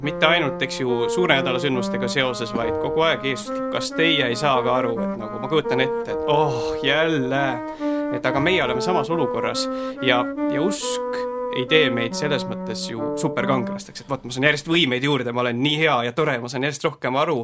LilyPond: \new Staff \with { instrumentName = "bassoon" } { \time 4/4 \tempo 4 = 139 f2 ais4 f4 | g4 gis4 dis4 gis4 | c'4 cis'4 gis8 ais8 c'8 g8 | gis4 ais4 dis2~ |
dis4 dis'4 d'4 dis'4 | a4 b4 c'4 cis'4 | d'4 b2 c'4 | fis2 d4 g4 | }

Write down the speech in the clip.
mitte ainult, eks ju, suure nädala sündmustega seoses, vaid kogu aeg Jeesus ütleb, kas teie ei saa ka aru, et nagu ma kujutan ette, et oh, jälle, et aga meie oleme samas olukorras ja, ja usk ei tee meid selles mõttes ju superkangelasteks, et vot, ma saan järjest võimeid juurde, ma olen nii hea ja tore, ma saan järjest rohkem aru,